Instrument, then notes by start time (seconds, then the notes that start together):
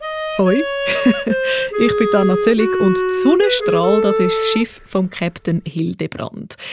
clarinet
0.00 D#5
0.42 C#5
1.27 C5
1.70 G#4
2.56 F#4
3.39 B4
3.60 G#4
3.81 A4